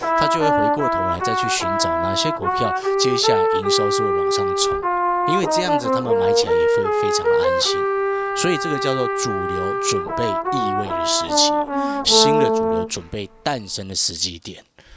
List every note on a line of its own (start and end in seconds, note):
0.01 0.40 E4
0.40 0.79 D4
0.79 1.19 E4
1.20 1.60 F#4
1.60 2.41 E4
2.43 2.83 F#4
2.83 3.22 G4
3.22 3.63 A4
3.63 4.82 G4
4.82 5.43 F4
5.45 5.65 D#4
5.65 5.82 D4
5.82 6.02 C4
6.05 6.46 A#3
6.46 6.84 A#4
6.84 7.24 G#4
7.24 7.43 A#4
7.43 7.63 C5
7.64 10.06 G4
10.08 10.44 E4
10.44 10.85 F#4
10.89 11.28 E4
11.28 11.66 D4
11.66 12.06 C#4
12.07 12.88 A3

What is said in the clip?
他就会回过头来再去寻找哪些股票接下来营收是会往上冲，因为这样子他们买起来也会非常的安心。所以这个叫做主流准备意味的时期，嗯，新的主流准备诞生的时机点。